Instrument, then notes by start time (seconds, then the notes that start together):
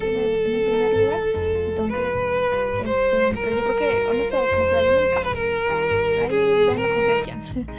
violin
0.00 A4
1.89 B4
2.85 C5
3.35 A#4
4.30 C5
5.23 B4
5.33 A#4
6.29 G#4
6.76 A#4